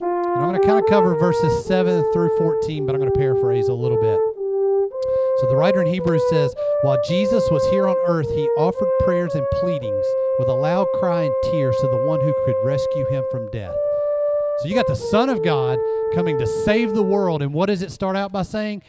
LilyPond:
\new Staff \with { instrumentName = "horn" } { \time 4/4 \tempo 4 = 110 f'4 g'8 a'8 ais'4 a'4~ | a'4 g'2 a'4 | g'4 c''2 b'4 | d''4 c''2 ais'4 |
c''4 cis''4 c''2~ | c''1~ | c''4 d''2 c''8 ais'8 | a'1 | }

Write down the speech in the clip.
And I'm going to kind of cover verses 7 through 14, but I'm going to paraphrase a little bit. So the writer in Hebrews says, While Jesus was here on earth, he offered prayers and pleadings with a loud cry and tears to the one who could rescue him from death. So you got the Son of God coming to save the world. And what does it start out by saying?